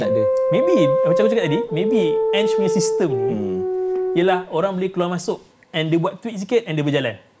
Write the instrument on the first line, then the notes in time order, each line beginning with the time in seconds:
horn
0.00 C5
1.39 A#4
1.68 A4
3.07 G4
3.36 F#4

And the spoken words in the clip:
tak ada. Maybe macam aku cakap tadi, maybe Ange punya sistem ni Hmm. ialah orang boleh keluar masuk and dia buat tweak sikit and dia berjalan.